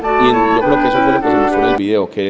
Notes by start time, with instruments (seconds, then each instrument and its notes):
0.00 bassoon A3, clarinet F#4, oboe D5, flute A5
0.31 clarinet E4, oboe C#5
0.60 bassoon B3, clarinet D4, oboe B4, flute G5
0.91 bassoon C#4, clarinet E4
1.21 bassoon D4, clarinet F#4, oboe A4, flute F#5
1.49 clarinet G4, oboe B4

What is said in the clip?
Y en- yo creo que eso fue lo que se mostró en el video, que